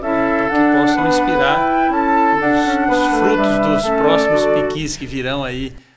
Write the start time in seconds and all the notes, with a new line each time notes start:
0.00 C#4 E4 A4 E5
0.49 D4 F#5
0.96 B3 B4
1.45 E4 G5
1.89 C#4 A4 A5
2.39 D4 F#5
2.65 C#4
2.87 B3 B4
3.10 A3
3.36 G3 E5
3.82 A3 C#4 A4
4.02 D5
4.29 D3 F#4